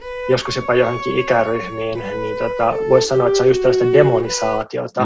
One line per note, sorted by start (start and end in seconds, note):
0.00 0.38 B4
0.41 1.94 C#5
1.94 2.71 B4
2.71 3.09 A4
3.10 3.48 G4
3.48 4.24 F#4
4.24 4.62 B4